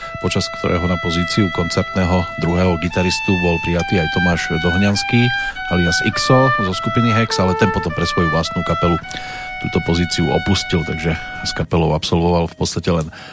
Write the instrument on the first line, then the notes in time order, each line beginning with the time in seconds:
oboe
0.00 E5
2.90 A5
3.78 G5
4.35 F#5
4.94 G5
5.55 F#5
6.12 D5
6.71 E5
7.28 A4
7.89 D5
8.43 E5
9.02 F#5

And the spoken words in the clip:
počas ktorého na pozíciu koncertného druhého gitaristu bol prijatý aj Tomáš Dohňanský alias XO zo skupiny Hex, ale ten potom pre svoju vlastnú kapelu túto pozíciu opustil, takže s kapelou absolvoval v podstate len